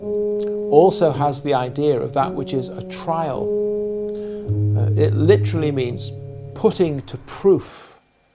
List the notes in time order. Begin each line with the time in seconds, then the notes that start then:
0.00 G#3
1.15 C#3
2.20 F#3
3.34 G#3
4.46 G#2
5.56 C#3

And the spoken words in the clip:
also has the idea of that which is a trial. Uh, it literally means putting to proof,